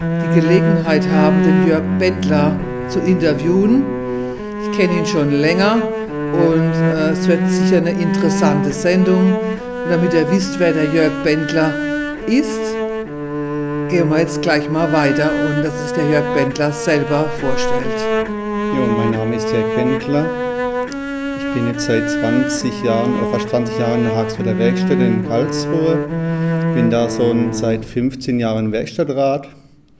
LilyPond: \new Staff \with { instrumentName = "cello" } { \time 4/4 \tempo 4 = 69 e4 fis4 fis,4 b,4~ | b,4 gis4 a4 d8 e8 | fis4 g4 a4 b4 | cis'4 d'4 a4 d4~ |
d4 d'4 b4 ais4 | b8 a8 gis4 a4 b4 | cis'4 d'4 gis4 a4 | fis4 d4 e4 a,4 | }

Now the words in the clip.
die Gelegenheit haben, den Jörg Bendler zu interviewen. Ich kenne ihn schon länger und äh, es wird sicher eine interessante Sendung. Und damit ihr wisst, wer der Jörg Bendler ist, gehen wir jetzt gleich mal weiter und dass sich der Jörg Bendler selber vorstellt. Jo, mein Name ist Jörg Bendler. Ich bin jetzt seit 20 Jahren oder fast 20 Jahren in der Hagsfelder Werkstatt in Karlsruhe. Bin da so seit 15 Jahren Werkstattrat,